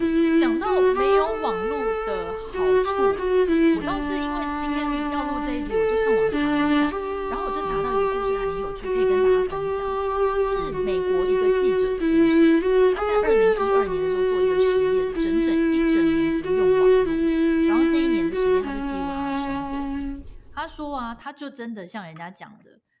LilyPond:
\new Staff \with { instrumentName = "viola" } { \time 4/4 \tempo 4 = 95 e'4 fis'8 g'8 a'2 | fis'8 g'8 fis'8 e'8 d'2~ | d'4 a'4 d'4 g'4~ | g'2 fis'4 g'4~ |
g'4 fis'2 e'4 | fis'8 gis'8 a'8 g'8 fis'2 | e'2 fis'4 e'4~ | e'4 fis'8 cis'2~ cis'8 | }